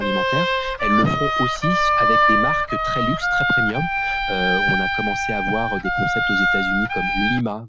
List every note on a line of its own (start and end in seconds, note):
0.00 0.78 C5
0.78 1.05 D5
1.05 1.58 D#5
1.61 2.68 D5
2.68 3.20 D#5
3.20 3.73 F5
3.73 5.84 G5
5.84 6.89 F5
6.89 7.41 G5